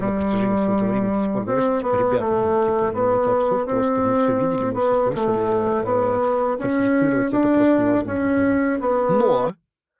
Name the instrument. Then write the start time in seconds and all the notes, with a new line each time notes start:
bassoon
0.00 G3
1.45 C4
1.82 B3
2.19 A3
2.93 B3
3.66 C4
4.74 B3
5.15 A3
5.84 B3
6.58 C#4
7.31 D4
8.06 C#4
8.80 B3